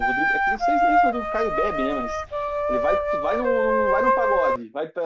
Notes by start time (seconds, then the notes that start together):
0.00 G5
0.59 F5
1.12 D#5
2.30 D5
3.44 C5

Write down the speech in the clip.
O Rodrigo, é que não sei nem se o Rodrigo Caio bebe, né? Mas ele vai, vai, num, vai num pagode, vai,